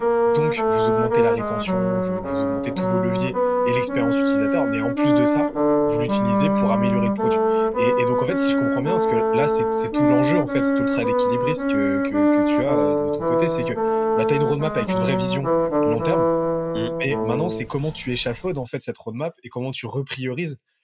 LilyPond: \new Staff \with { instrumentName = "bassoon" } { \time 4/4 \tempo 4 = 109 ais4 a4 ais8 gis8 fis4 | cis4 fis4 b4 cis'4~ | cis'4 d'4 d4 g4~ | g4 a4 b4 cis'4 |
a2 d'4 cis'4 | b4 cis'4 d'4 d4 | e4 a4. gis8 fis4 | e8 d8 e2 a,4 | }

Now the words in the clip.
donc vous augmentez la rétention, vous, vous augmentez tous vos leviers et l'expérience utilisateur, mais en plus de ça, vous l'utilisez pour améliorer le produit. Et, et, donc en fait, si je comprends bien, parce que là, c'est tout l'enjeu en fait, c'est tout le travail d'équilibriste que, que, que, tu as euh, de ton côté, c'est que bah, tu as une roadmap avec une vraie vision long terme, mmh. mais maintenant c'est comment tu échafaudes en fait cette roadmap et comment tu repriorises